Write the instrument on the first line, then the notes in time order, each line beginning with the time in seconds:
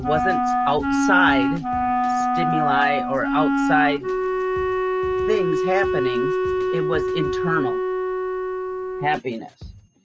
clarinet
0.00 B3
0.78 C#4
1.60 B3
3.19 C#4
4.00 F#4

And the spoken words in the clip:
wasn't outside stimuli or outside things happening, it was internal happiness.